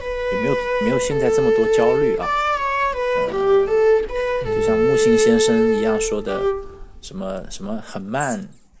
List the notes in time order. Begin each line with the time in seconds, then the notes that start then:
0.00 B4
1.10 A4
2.22 D5
2.58 C#5
2.93 B4
3.31 G4
3.67 A4
4.08 B4
4.44 A4
6.27 G4